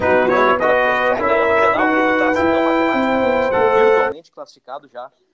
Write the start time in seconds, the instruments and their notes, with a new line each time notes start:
0.00 tuba B3, trombone D#4, horn F#4, trumpet B4
0.28 trombone E4, trumpet C#5
0.57 trombone F#4, horn B4, trumpet D#5
1.17 tuba C#4, trombone E4, horn A#4, trumpet E5
1.74 tuba D#4, trombone F#4, horn B4, trumpet F#5
2.34 trombone E4, tuba E4, trumpet G5
2.93 tuba C4, horn C5
3.22 tuba B3
3.51 tuba A3, trombone A4, trumpet F#5